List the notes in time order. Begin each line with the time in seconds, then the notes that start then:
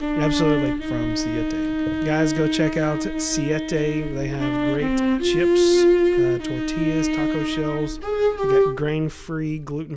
0.00 D4
0.79 D#4
4.39 D4
4.79 C4
5.19 F4
6.39 D#4
8.01 G#4
8.37 G4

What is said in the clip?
Absolutely. from Siete. Guys, go check out Siete. They have great chips, uh, tortillas, taco shells. They got grain free, gluten